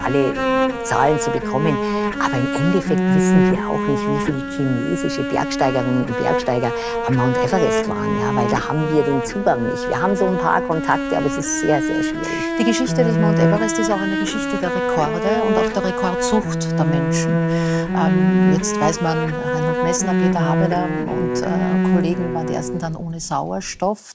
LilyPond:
\new Staff \with { instrumentName = "cello" } { \time 4/4 \tempo 4 = 84 cis'8 c'8 ais4 gis4 cis'4 | fis4 gis4 cis'2~ | cis'8 b8 ais4 b8 a8 gis4 | ais4 b2 cis'4 |
dis'4 e'4 e4 e'8 dis'8 | cis'8 b8 a4 b4 e4~ | e4 fis4 gis8 ais8 b4 | fis8 e8 dis8 b,8 fis4 b,4 | }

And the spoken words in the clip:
alle Zahlen zu bekommen. Aber im Endeffekt wissen wir auch nicht, wie viele chinesische Bergsteigerinnen und Bergsteiger am Mount Everest waren. Ja, weil da haben wir den Zugang nicht. Wir haben so ein paar Kontakte, aber es ist sehr, sehr schwierig. Die Geschichte des Mount Everest ist auch eine Geschichte der Rekorde und auch der Rekordsucht der Menschen. Ähm, Jetzt weiß man, Reinhold Messner, Peter Habeler und äh, Kollegen waren die ersten dann ohne Sauerstoff.